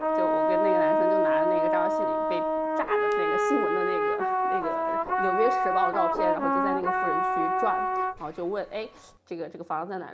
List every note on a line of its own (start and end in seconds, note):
0.00 2.87 D#4
2.88 4.19 G#4
4.19 4.62 F#4
4.62 5.06 E4
5.08 5.93 F#4
5.93 6.15 E4
6.16 6.38 D#4
6.38 6.82 C#4
6.84 8.17 F#4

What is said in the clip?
就我跟那个男生就拿着那个扎瓦西里被炸的那个新闻的那个那个《纽约时报》照片，然后就在那个富人区转，然后就问，哎，这个这个房子在哪？